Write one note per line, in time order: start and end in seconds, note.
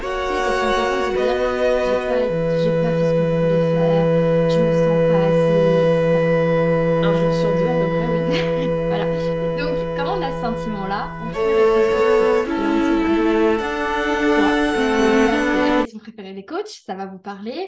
0.00 1.14 A#3
0.00 2.27 F#4
0.00 1.13 C#5
0.00 1.16 F#5
1.14 2.29 B3
1.14 11.33 B4
1.14 2.29 D#5
2.27 11.34 E3
2.27 11.33 G#4
2.27 13.57 E5
11.33 11.91 A3
11.33 12.46 A4
11.33 12.46 C#5
11.91 12.45 B3
12.45 13.01 C#4
12.45 13.59 E4
12.45 15.85 A4
13.06 13.59 A3
13.57 14.72 D4
13.57 14.75 D4
13.57 15.84 F#5
14.74 15.30 A3
14.74 15.31 C4
15.30 15.85 B3
15.30 15.85 D4